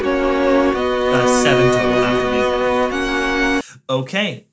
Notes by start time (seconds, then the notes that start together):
0.00 A#3 C#4 F#4 C#5
0.73 B3 D#5
1.47 B2
2.20 B3
2.90 A#3 C#4 F#5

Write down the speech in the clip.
uh, seven total after being halved. Okay,